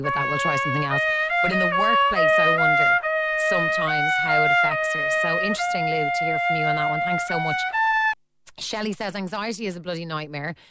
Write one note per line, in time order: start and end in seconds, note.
0.03 0.89 C#5
0.89 1.29 D#5
1.29 1.51 F5
1.51 1.71 D#5
1.71 2.14 C#5
2.15 2.57 D#5
2.57 3.00 F5
3.02 3.87 D#5
3.87 4.28 F#5
4.28 4.70 F5
4.70 5.56 D#5
5.58 7.28 F5
7.28 7.71 F#5
7.72 8.14 A5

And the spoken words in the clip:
with that. We'll try something else. But in the workplace, I wonder sometimes how it affects her. So interesting, Lou, to hear from you on that one. Thanks so much. Shelley says anxiety is a bloody nightmare.